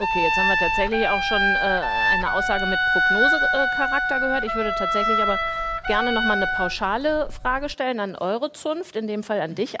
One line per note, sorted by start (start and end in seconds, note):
0.00 0.90 A5
0.91 1.81 G5
1.81 2.25 A5
2.25 4.46 F#5
4.46 5.81 E5
5.83 6.73 F#5